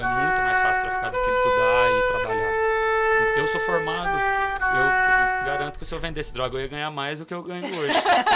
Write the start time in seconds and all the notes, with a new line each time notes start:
0.00 F#4
1.12 B4
2.28 A4
4.02 G4
4.59 F#4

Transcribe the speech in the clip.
É muito mais fácil traficar do que estudar e trabalhar. Eu sou formado, eu garanto que se eu vendesse droga eu ia ganhar mais do que eu ganho hoje.